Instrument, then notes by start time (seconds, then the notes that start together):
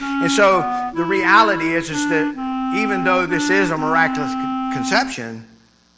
clarinet
0.00 C#4
0.50 B3
0.92 E4
1.90 D4
2.34 C4
3.26 D4
3.75 C4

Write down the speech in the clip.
And so the reality is, is that even though this is a miraculous conception,